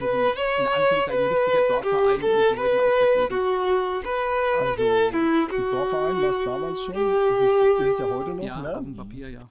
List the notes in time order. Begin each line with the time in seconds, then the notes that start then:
0.00 B4
0.36 C#5
1.09 B4
1.83 G4
2.21 A4
2.56 B4
3.29 F#4
4.04 B4
4.77 A4
5.12 E4
5.50 F#4
6.93 G4